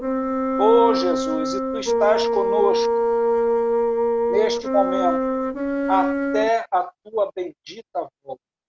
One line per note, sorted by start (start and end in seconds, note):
0.00 1.85 C4
1.85 4.62 A#3
4.62 5.53 C4
5.53 6.46 C#4